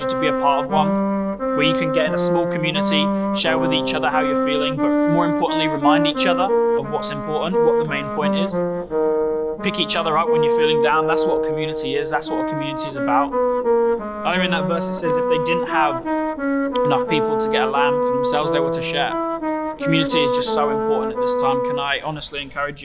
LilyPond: \new Staff \with { instrumentName = "bassoon" } { \time 4/4 \tempo 4 = 88 c'4 g4 c'4 f4 | g4 c4 c'4 d'4 | dis'8 d'8 c'8 ais8 gis4 ais8 gis8 | g8 f8 dis4 gis4 ais4 |
dis2 dis'4 cis'8 b8 | ais8 gis8 fis4 b4 e'8 dis'8 | cis'8 b8 a4 b4 e4 | e'8 dis'8 cis'8 b8 a4 b4 | }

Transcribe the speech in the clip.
you to be a part of one where you can get in a small community, share with each other how you're feeling, but more importantly, remind each other of what's important, what the main point is. Pick each other up when you're feeling down. That's what community is. That's what a community is about. Earlier in that verse, it says if they didn't have enough people to get a lamb for themselves, they were to share. Community is just so important at this time. Can I honestly encourage